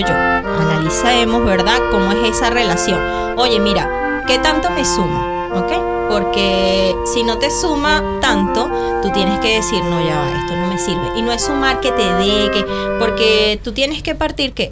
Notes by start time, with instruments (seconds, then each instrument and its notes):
0.00 bassoon F3, clarinet C4, oboe A4, flute F5
0.42 bassoon G3, clarinet G4, oboe A#4, flute D#5
0.82 bassoon A3, clarinet F4, oboe C5
1.25 bassoon A#3, oboe A#4, flute D5
2.52 bassoon A3, oboe C5, flute F5
3.36 bassoon A#3, oboe A#4, flute D5
3.79 bassoon B3, oboe G4, flute G5
3.99 clarinet D4
4.22 bassoon C4, clarinet E4, oboe C5
4.66 bassoon F3, clarinet F4, flute A5
5.48 bassoon A#3, oboe D5, flute F5
6.78 flute A#5
7.82 bassoon G3, clarinet G4
8.23 bassoon D4, clarinet F4, flute A5
8.44 bassoon C4
8.68 bassoon A#3, flute G5
9.05 bassoon C4, clarinet E4, oboe C5
9.50 bassoon F3, clarinet F4, flute A5
10.74 bassoon F4
11.38 bassoon E4, clarinet G4, flute G5
11.82 bassoon B3, oboe D5, flute F5
12.24 bassoon C4, oboe C5, flute D#5
12.66 bassoon G3, oboe B4, flute D5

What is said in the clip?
yo? Analicemos, ¿verdad? ¿Cómo es esa relación? Oye, mira, ¿qué tanto me suma? ¿Ok? Porque si no te suma tanto, tú tienes que decir, no, ya va, esto no me sirve. Y no es sumar que te dé, que, porque tú tienes que partir que